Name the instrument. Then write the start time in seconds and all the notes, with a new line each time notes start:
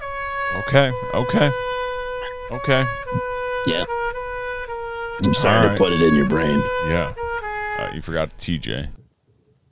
oboe
0.00 C#5
0.89 B4
2.52 C#5
3.06 B4
3.87 A#4
4.13 B4
4.67 A#4
5.22 B4
5.76 C#5
6.30 B4
7.16 A#4
7.41 G#4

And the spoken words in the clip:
Okay. Okay. Okay. yeah. I'm sorry All to put it in your brain. Yeah. Uh, you forgot TJ.